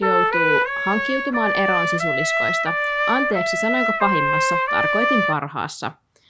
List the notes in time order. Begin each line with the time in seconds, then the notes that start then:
0.01 A4
0.32 B4
0.65 C#5
1.33 D5
1.99 E5
2.65 D5
3.34 E5
4.00 C5
4.67 D5